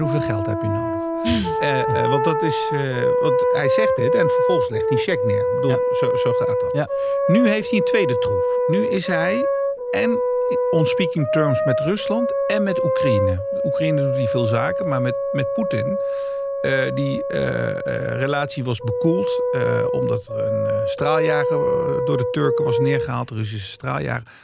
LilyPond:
\new Staff \with { instrumentName = "horn" } { \time 4/4 \tempo 4 = 83 e'2 a'2 | b'4 c''8 b'4 a'8 b'4~ | b'4. cis''4 b'4.~ | b'8 cis''4 b'2 dis''8~ |
dis''8 cis''4 c''4 cis''4.~ | cis''1~ | cis''2 b'2 | cis''4 b'2 ais'4 | }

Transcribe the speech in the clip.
hoeveel geld heb je nodig? Eh, want dat is, want hij zegt dit en vervolgens legt hij een check neer. Ik bedoel, Ja. zo, zo gaat dat. Ja. Nu heeft hij een tweede troef. Nu is hij en on speaking terms met Rusland en met Oekraïne. Oekraïne doet hij veel zaken, maar met, met Poetin. eh, die eh, eh, relatie was bekoeld omdat er een straaljager door de Turken was neergehaald, Russische straaljager.